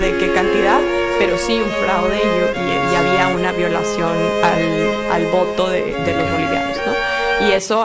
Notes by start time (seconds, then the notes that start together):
0.00 C#4 F4 G#4 C#5
0.41 C4
0.84 A#3 A#4
1.27 C#5
1.67 G#3 G#4 D#5
2.13 C5
2.53 C#3 C#5 F5
3.36 G#3 C5 D#5
5.90 C#4 C#5 F5
6.75 A#3 A#4 G5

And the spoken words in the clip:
de qué cantidad, pero sí un fraude y, había una violación al, voto de, los bolivianos. ¿no? Y eso